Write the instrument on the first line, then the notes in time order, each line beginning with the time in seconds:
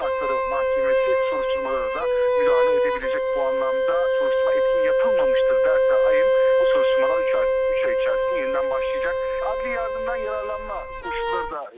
violin
0.00 C5
2.00 B4
3.02 C5
11.01 A#4